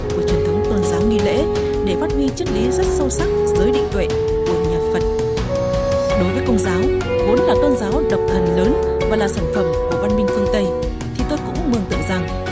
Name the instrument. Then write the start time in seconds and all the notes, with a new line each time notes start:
horn
0.00 G#4
2.36 F#4
3.11 G#4
3.91 A4
5.45 C#5
6.27 F#4
7.04 B4
7.79 A4
9.38 B4